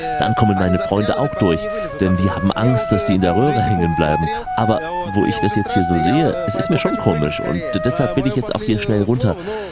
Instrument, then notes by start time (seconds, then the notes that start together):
flute
0.00 F#5
0.59 E5
0.93 D#5
1.87 C#5
2.53 E5
3.18 F#5
3.77 G#5
4.44 F#5
4.74 G#5
4.89 A5
5.06 G#5
5.65 F#5
6.30 E5
7.58 D#5